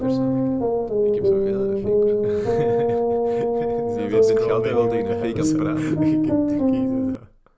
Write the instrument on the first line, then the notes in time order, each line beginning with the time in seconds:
tuba
0.00 C4
0.60 A#3
0.89 G#3
1.21 G3
1.83 G#3
2.45 A#3
4.11 A3
4.72 A#3
5.35 D#3
5.96 D#4
6.28 D4
6.59 C4